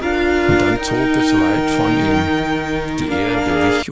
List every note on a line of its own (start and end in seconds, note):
0.00 0.76 D4
0.00 0.78 F4
0.00 3.46 A#4
0.00 0.78 F5
0.76 1.53 D#4
0.76 3.08 D#4
0.76 3.09 G5
1.55 3.07 D#3
3.07 3.83 A#3
3.07 3.83 D4
3.07 3.83 F5
3.48 3.83 G#4